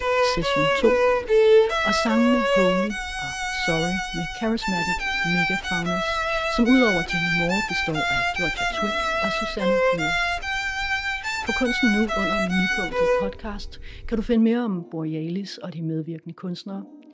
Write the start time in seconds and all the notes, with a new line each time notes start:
0.00 B4
0.41 C#5
0.82 B4
1.27 A4
1.69 E5
2.08 C#5
2.89 F#5
4.61 A5
4.99 G5
5.63 F#5
5.85 E5
6.65 F#5
7.08 G5
7.48 A5
7.68 G5
7.94 F5
8.34 G5
8.56 F5
8.72 E5
9.59 C5
9.98 F5
10.42 G5
11.23 A5
11.46 G5
11.64 F#5
12.08 E5
12.49 F#5
12.91 B4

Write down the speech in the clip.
Session 2, og sangene Holy og Sorry med Charismatic Megafaunas, som udover Jenny Moore består af Georgia Twig og Susanna Worth. På Kunsten Nu under menupunktet podcast kan du finde mere om Borealis og de medvirkende kunstnere.